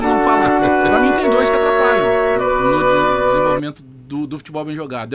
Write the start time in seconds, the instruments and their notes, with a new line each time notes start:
0.00 bassoon D4, clarinet F#4, oboe A4, flute F#5
0.61 oboe B4
1.21 bassoon A#3, oboe C#5, flute E5
2.39 bassoon B3, oboe B4, flute D5